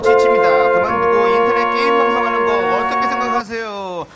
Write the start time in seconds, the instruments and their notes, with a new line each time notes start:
0.00 tuba A3, trombone F4, horn C5, trumpet F5
0.87 tuba A#3, horn A#4, trumpet C#5
2.58 trombone F#4